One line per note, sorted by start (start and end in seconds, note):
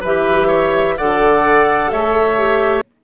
0.00 0.98 E3
0.00 0.97 G4
0.00 0.47 B4
0.00 0.97 E5
0.47 0.94 C#5
0.97 1.92 D3
0.97 2.37 A4
0.97 1.91 D5
0.97 1.91 F#5
1.91 2.81 A3
1.91 2.81 C#5
1.91 2.81 E5
2.37 2.81 G4